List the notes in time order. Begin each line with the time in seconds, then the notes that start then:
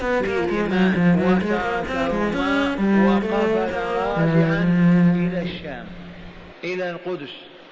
0.00 B3
0.26 A#3
0.49 G#3
0.70 F#3
0.95 F3
1.18 F#3
1.41 G#3
1.60 A#3
1.88 C4
2.10 G#3
2.32 C#4
2.77 G3
3.21 A3
3.71 A#3
4.15 E3
4.57 F3